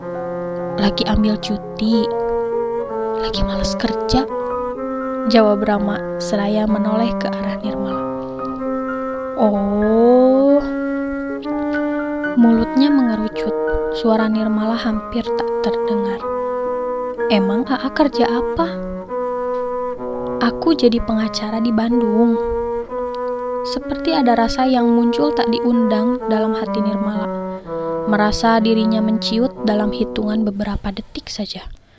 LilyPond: \new Staff \with { instrumentName = "bassoon" } { \time 4/4 \tempo 4 = 63 f2 ais4 a8 g8 | a8 b8 c'4 f4 g4 | c4 c'4 gis4 cis'4 | d'4 dis'4 dis4 gis4 |
ais4 b4 ais8 gis8 ais8 fis8 | b4 b,4 gis4 ais4 | b4 cis'4 ais4 b8 a8 | g8 fis8 e4 fis4 b,4 | }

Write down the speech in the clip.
Lagi ambil cuti, lagi males kerja. Jawab Rama seraya menoleh ke arah Nirmala. Oh. Mulutnya mengerucut. Suara Nirmala hampir tak terdengar. Emang AA kerja apa? Aku jadi pengacara di Bandung. Seperti ada rasa yang muncul tak diundang dalam hati Nirmala. Merasa dirinya menciut dalam hitungan beberapa detik saja